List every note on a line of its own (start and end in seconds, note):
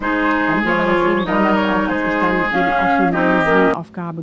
0.00 0.62 G#3
0.00 0.63 D#4
0.00 1.26 G#4
0.00 0.63 C5
0.63 1.26 F3
0.63 1.23 F4
0.63 1.26 C#5
1.23 1.89 G3
1.23 2.48 D#4
1.23 1.88 A#4
1.23 1.56 D#5
1.56 1.87 C#5
1.88 2.51 G#3
1.88 3.12 G#4
1.88 2.50 C5
2.51 3.13 C#4
2.51 3.12 C#4
2.51 3.11 F5
3.11 3.45 C4
3.11 3.43 D#4
3.11 3.74 G4
3.11 3.74 D#5
3.45 3.74 A#3
3.45 3.74 C#4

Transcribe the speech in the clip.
bei mir war das eben damals auch, als ich dann eben auch so meine Seelenaufgabe